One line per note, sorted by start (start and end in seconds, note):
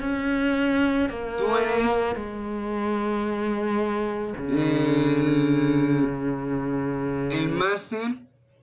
0.00 1.09 C#4
1.09 2.15 A#3
2.15 4.33 G#3
4.37 7.63 C#3